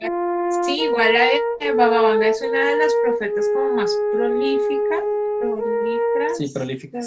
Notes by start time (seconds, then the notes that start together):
0.02 F4
0.78 A#4
1.61 A4
2.40 A#4
3.20 G#4
5.58 A#4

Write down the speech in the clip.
sí, igual Bababanga es una de las profetas como más prolíficas, prolíferas. Sí, prolíficas.